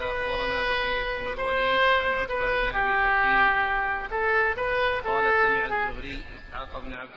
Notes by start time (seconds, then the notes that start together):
0.00 B4
1.37 C5
2.28 B4
2.72 G4
4.10 A4
4.56 B4
5.04 A4
5.69 G#4